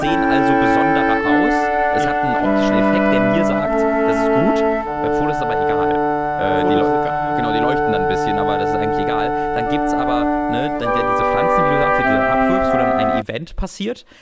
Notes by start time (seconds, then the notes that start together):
0.00 C#4 E4 A4 G5
1.23 D4 F#5
2.43 G3 B4 E5
3.62 A3 C#4 A4
4.81 D3 D4 F#5
9.63 D4
10.80 B3 G4 D5
12.02 C4 E5
12.65 B3